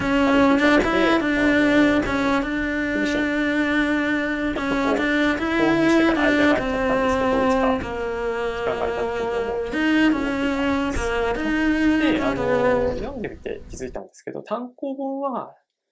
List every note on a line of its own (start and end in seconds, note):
0.00 0.59 C#4
0.59 0.79 D4
0.84 1.20 E4
1.20 2.01 D4
2.05 2.42 C#4
2.42 4.55 D4
4.56 4.96 C#4
4.97 5.38 D4
5.38 6.15 E4
6.15 6.56 D4
6.58 7.80 C4
7.81 9.72 A#3
9.72 10.12 D#4
10.12 10.93 C#4
10.96 11.35 A#3
11.35 12.16 D#4
12.18 12.36 C#4
12.36 12.97 B3